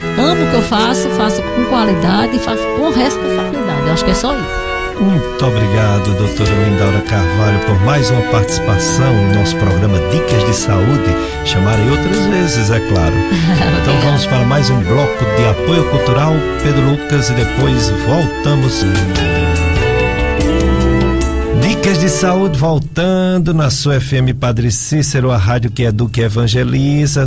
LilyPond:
<<
  \new Staff \with { instrumentName = "violin" } { \time 4/4 \tempo 4 = 85 e''4 d''2 cis''4 | dis''4 e''4 fis''4 dis''4~ | dis''4 e''8 fis''8 g''4 fis''4 | g''2 d''4 e''4 |
fis''4. g''8 a''4 g''4~ | g''4 fis''8 e''8 d''4 e''4 | fis''4 a''4. g''8 fis''4~ | fis''4 e''4. d''4. | }
  \new Staff \with { instrumentName = "violin" } { \time 4/4 gis'4 a'4 b'4 a'4~ | a'4 b'4 cis''4 b'4~ | b'4 a'4 b'2~ | b'2. a'4~ |
a'2. d''4~ | d''4 c''4 b'4 a'4~ | a'1 | b'2 a'2 | }
  \new Staff \with { instrumentName = "viola" } { \time 4/4 b4 fis'4 e'2 | fis'4 b4 fis'2~ | fis'4 e'2 dis'4 | e'2 fis'4 e'4 |
d'2 e'4 d'4 | b'4 a'4 fis'8 g'8 fis'8 e'8 | d'2 e'4 d'4~ | d'2 cis'4 fis'4 | }
  \new Staff \with { instrumentName = "cello" } { \time 4/4 e4 fis4 gis4 a4 | gis8 fis8 gis4 ais4 b4~ | b4 c'4 b8 a8 b4 | e2 b4 cis'4 |
d'2 cis'4 b4 | g4 a4 b4 cis'4 | d'2 cis'4 d'8 cis'8 | b8 a8 g4 a4 d4 | }
>>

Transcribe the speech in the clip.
amo o que eu faço, faço com qualidade e faço com responsabilidade. Eu acho que é só isso. Muito obrigado, doutora Lindaura Carvalho, por mais uma participação no nosso programa Dicas de Saúde. Chamarei outras vezes, é claro. então vamos para mais um bloco de apoio cultural, Pedro Lucas, e depois voltamos. Dicas de saúde voltando na sua FM Padre Cícero, a rádio que educa e evangeliza.